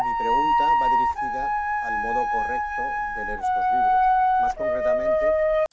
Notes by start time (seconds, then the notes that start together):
0.00 A#5
1.15 G#5
3.39 F#5
4.56 D#5